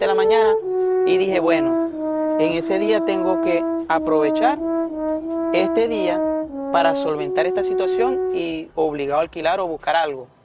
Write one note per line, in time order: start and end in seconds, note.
0.00 0.61 A4
0.61 1.26 F#4
1.28 1.90 E4
1.90 2.56 D#4
2.57 3.87 E4
3.90 4.55 D#4
4.56 4.88 E4
4.88 5.19 D#4
5.19 5.83 E4
5.83 6.47 D#4
6.47 7.12 C#4
7.15 8.45 F#4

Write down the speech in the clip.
de la mañana y dije, bueno, en ese día tengo que aprovechar este día para solventar esta situación y obligado a alquilar o buscar algo